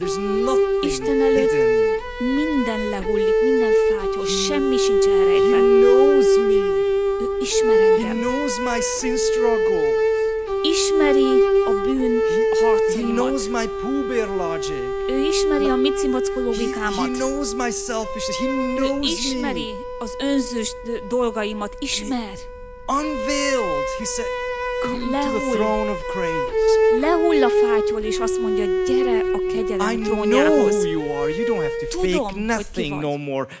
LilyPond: \new Staff \with { instrumentName = "viola" } { \time 4/4 \tempo 4 = 60 g'4 a'4 b'4 a'4 | g'2.~ g'8 a'8 | b'4 a'4. g'4. | a'4 g'2.~ |
g'2 c''4 b'4~ | b'2. c''4 | b'4 c''4 b'8 a'8 gis'4 | fis'2 gis'4 ais'4 | }